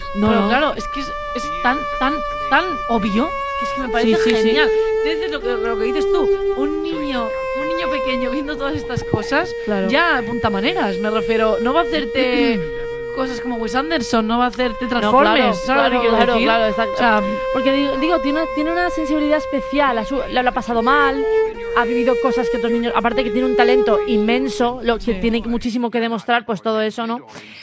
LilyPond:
\new Staff \with { instrumentName = "viola" } { \time 4/4 \tempo 4 = 78 cis''4 d''2. | cis''4 a'2 g'4~ | g'4 c''2 ais'4~ | ais'1~ |
ais'2. c''4~ | c''1~ | c''2. ais'8 a'8 | ais'2 gis'2 | }